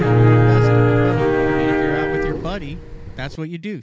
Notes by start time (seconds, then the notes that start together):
0.00 A#2 A#3 D#4 G#4
0.62 D4
1.15 D#3 D#4 G4